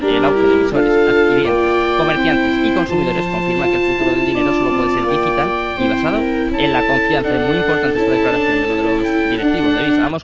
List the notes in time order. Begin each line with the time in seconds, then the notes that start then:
0.00 G3 D4 G4 A#4
0.34 E4
0.71 D4 F4 A4 F5
1.44 A#3 D5 G5
2.14 C4 E4 C5
2.88 F3 F4 A5
3.61 F4
3.98 E4
4.33 D4 D5
4.70 C4
5.03 A#3 G5
5.77 C4 E4 C5
6.15 A#4
6.50 C#4 A4 A5
7.22 D4 F#5
7.94 C#4 E4 A5
8.30 D4
8.68 E4
9.03 G5
9.37 D4 F#5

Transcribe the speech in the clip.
el auge de emisores, adquirientes, comerciantes y consumidores confirma que el futuro del dinero solo puede ser digital y basado en la confianza. Es muy importante esta declaración de uno de los directivos de Visa. Vamos